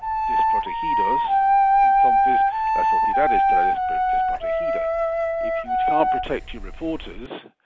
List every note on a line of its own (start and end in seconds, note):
0.00 0.62 A5
0.64 1.26 A#5
1.26 2.50 G5
2.50 3.12 A5
3.12 3.74 G5
3.74 4.37 F#5
4.40 5.63 E5
5.63 6.26 F#5